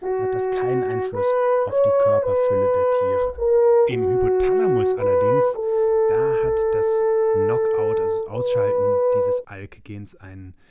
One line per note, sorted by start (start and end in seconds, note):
0.02 1.13 F#4
1.13 1.68 B4
1.69 2.22 C#5
2.22 3.34 B4
3.37 3.90 A#4
3.90 4.98 F#4
4.98 5.53 B4
5.54 8.32 A4
8.33 9.44 B4